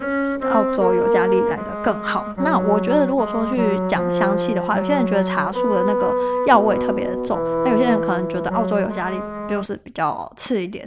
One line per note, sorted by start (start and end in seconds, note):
0.00 0.39 C#4
0.40 0.79 C4
0.79 1.55 A#3
1.55 2.34 G#3
2.36 3.15 F#3
3.16 3.55 G#3
3.55 3.94 F#3
3.94 4.72 F3
4.72 5.50 F#3
5.52 6.50 B3
6.50 7.28 B2
7.31 8.48 E3
8.48 8.88 F#3
8.88 9.66 G#3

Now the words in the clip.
澳洲尤加利来的更好。那我觉得如果说去讲香气的话，有些人觉得茶树的那个药味特别的重，那有些人可能觉得澳洲尤加利就是比较刺一点。